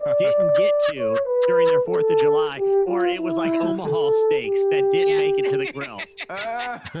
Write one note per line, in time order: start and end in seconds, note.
0.00 0.96 D5
0.96 1.25 C#5
1.25 1.85 B4
1.85 2.49 A4
2.57 2.86 G4
2.86 3.16 F4
3.16 3.79 E4
3.83 4.43 A4
4.43 5.70 G4